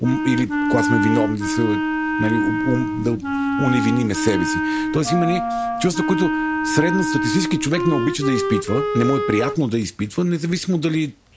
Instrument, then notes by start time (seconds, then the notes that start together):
clarinet
0.00 D#4
0.46 D4
1.37 D#4
3.19 C#4
4.10 D#4
5.00 A#3
5.91 D#4
7.70 F4
8.18 G4
8.64 G#4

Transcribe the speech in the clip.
или когато сме виновни, да се нали, ум, да уневиниме себе си. Тоест има ни чувства, които средно статистически човек не обича да изпитва, не му е приятно да изпитва, независимо дали